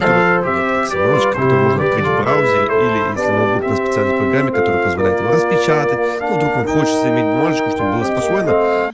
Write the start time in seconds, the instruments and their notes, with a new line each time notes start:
0.00 tuba F3, trombone A4, horn C5, trumpet F5
0.43 tuba C4, trombone G4, trumpet E5
0.89 tuba G3, horn B4, trumpet D5
1.11 trombone F4
1.34 tuba C3, trombone E4, horn G4, trumpet C5
1.78 tuba G3, trombone G4, horn B4, trumpet D5
2.03 trombone F4, horn A4
2.24 tuba G#3, trombone E4, horn B4, trumpet E5
2.68 tuba A3, horn A4, trumpet C5
3.14 tuba B3, trombone D4, horn G4, trumpet D5
3.61 trombone C4, tuba C4, trumpet E5
4.51 tuba A3, horn F4, trumpet F5
4.97 tuba A#3, trombone A#3, trumpet D5
6.19 trombone D4, horn A#4, trumpet F5
6.63 tuba D#4, trombone D#4, trumpet G5
7.78 tuba D4, trombone F4
7.99 tuba C4, trombone G4, horn D#5
8.20 tuba A#3
8.44 tuba A3, trombone C4, trumpet F5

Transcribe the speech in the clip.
который... Нет, XML, который можно открыть в браузере, или если ноутбук на специальной программе, которая позволяет его распечатать. Ну, вдруг вам хочется иметь бумажечку, чтобы было спокойно. Да.